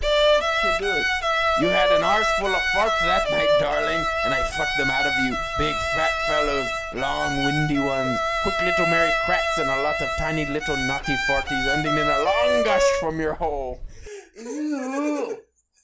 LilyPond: \new Staff \with { instrumentName = "violin" } { \time 4/4 \tempo 4 = 147 d''4 e''4 fis''4 e''4 | d''4 e''4 fis''4 e''4 | d''4 e''2 fis''4~ | fis''4 e''2.~ |
e''4 fis''2 e''4~ | e''1~ | e''2 fis''4 g''4 | fis''4 e''4 d''4 cis''4 | }